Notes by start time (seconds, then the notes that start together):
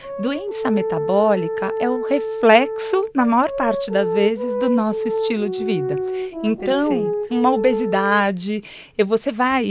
0.00 C#5
0.47 A4
3.15 D5
3.43 C#5
3.88 A4
4.36 B4
4.88 A4
5.36 F#4
6.31 E4
6.58 F#4
6.82 G#4
7.28 A4